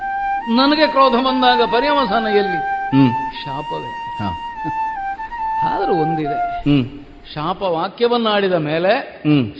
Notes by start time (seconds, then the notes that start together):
0.00 G5
0.40 A#5
1.26 A5
1.66 A#5
2.07 G5
2.90 A5
3.33 A#5
4.55 A5
4.95 G5
5.17 A5
5.30 A#5
5.38 A5
5.79 G5
6.23 F5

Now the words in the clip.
ನನಗೆ ಕ್ರೋಧ ಬಂದಾಗ ಪರ್ಯವಸಾನ ಎಲ್ಲಿ? ಹ್ಮ್. ಶಾಪವೇ. ಆದರೂ ಒಂದಿದೆ. ಹ್ಮ್. ಶಾಪ ವಾಕ್ಯವನ್ನಾಡಿದ ಮೇಲೆ ಹ್ಮ್.